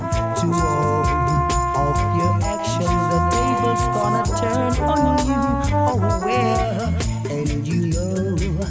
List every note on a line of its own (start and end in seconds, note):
0.00 0.48 E4
0.50 2.41 F4
2.41 2.85 E4
2.85 4.27 F4
4.30 4.77 E4
4.79 5.25 D4
5.25 5.69 C#4
5.69 5.93 D4
6.00 6.21 E4
6.21 6.68 F#4